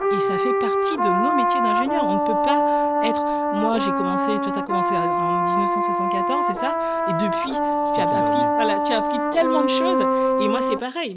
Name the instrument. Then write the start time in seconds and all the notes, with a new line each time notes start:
trombone
0.00 G4
0.97 F4
1.86 D4
3.75 C#4
4.68 F4
6.55 E4
7.50 D4
9.39 C4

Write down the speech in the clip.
Et ça fait partie de nos métiers d'ingénieur. On ne peut pas être. Moi, j'ai commencé, toi, tu as commencé en 1974, c'est ça? Et depuis, tu as, appris, voilà, tu as appris tellement de choses. Et moi, c'est pareil.